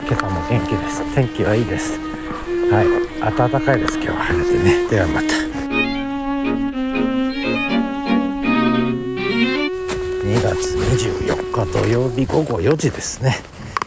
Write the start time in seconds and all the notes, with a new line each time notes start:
0.00 D4
1.20 D#4
2.46 F4
3.09 D#4
4.27 F4
4.89 D#4
5.51 C#4
6.72 C4
7.33 C#4
8.57 F#4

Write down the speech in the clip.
今朝も元気です。天気はいいです。はい。暖かいです。今日は晴れてね。ではまた。2月24日土曜日午後4時ですね。